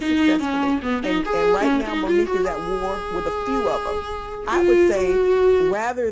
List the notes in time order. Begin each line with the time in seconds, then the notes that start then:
0.01 D#4
0.39 C#4
0.82 B3
1.03 D#4
1.25 G#4
1.61 C#4
1.87 D#4
2.06 F4
2.26 F#4
2.44 G#4
4.52 F4
4.95 F#4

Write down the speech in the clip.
successfully. And, and right now, Mo'Nique is at war with a few of them. I would say rather